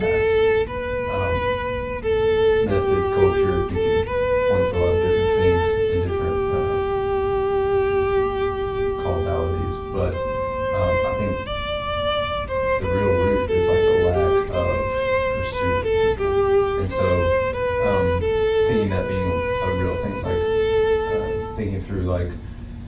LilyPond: \new Staff \with { instrumentName = "violin" } { \time 4/4 \tempo 4 = 89 a'4 b'2 a'4 | g'4. a'8 b'4 a'4~ | a'4 g'2.~ | g'2. c''4~ |
c''4 d''4. c''8 b'4 | a'4 g'8 c''4. b'8 a'8 | g'4 c''4 b'4 a'4 | b'2 a'2 | }